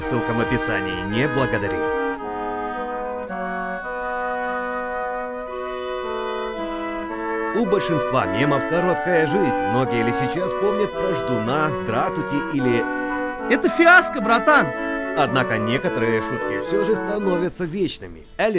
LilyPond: <<
  \new Staff \with { instrumentName = "flute" } { \time 4/4 \tempo 4 = 110 ais'2 b'4 ais'4 | gis'4 b'4 cis''4 dis''4~ | dis''1 | e''4 cis''4 d''4 e''4 |
fis''4 g''4 fis''4 d''4 | e''4 cis''2 b'4~ | b'4 e''2. | d''4 cis''4 b'4 a'8 b'8 | }
  \new Staff \with { instrumentName = "oboe" } { \time 4/4 g'2 gis'4 g'4 | dis'2 fis'2~ | fis'2 b'2~ | b'4 a'4 b'4 a'4~ |
a'4 b'4 cis''4 b'4~ | b'2 ais'4 fis'4~ | fis'4 e'4 a'2~ | a'8 b'4 a'4 gis'8 fis'8 b'8 | }
  \new Staff \with { instrumentName = "clarinet" } { \time 4/4 dis'2.~ dis'8 cis'8 | b2 ais4 b4~ | b2 fis'2 | e'2 fis'4 e'4 |
d'2 cis'4 fis'4 | g'4 fis'4. e'8 d'4~ | d'8 cis'8 b4 cis'8 d'8 e'8 fis'16 g'16 | fis'4 e'4 fis'8 e'4 d'8 | }
  \new Staff \with { instrumentName = "bassoon" } { \time 4/4 dis2 gis4 dis4 | gis,4 gis4 fis4 b4~ | b2. a4 | gis4 a4 b4 cis'4 |
d'4 b4 ais4 b4 | e4 fis2 b,4 | b8 a8 gis4 a8 b8 cis'4 | fis8 gis8 a4 d8 e8 fis8 gis8 | }
>>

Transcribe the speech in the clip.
ссылкам в описании, не благодари. У большинства мемов короткая жизнь. Многие ли сейчас помнят про Ждуна, Дратути или... Это фиаско, братан! Однако некоторые шутки все же становятся вечными. Эль